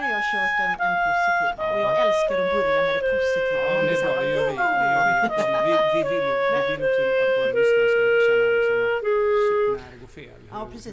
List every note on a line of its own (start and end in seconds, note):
0.00 0.75 G#5
0.78 1.53 F5
1.57 2.28 D#5
2.28 3.01 C#5
3.01 4.51 C5
4.56 5.28 F5
5.28 6.03 D#5
6.03 6.78 C#5
6.78 7.53 C5
7.53 9.01 A#4
9.01 9.76 G#4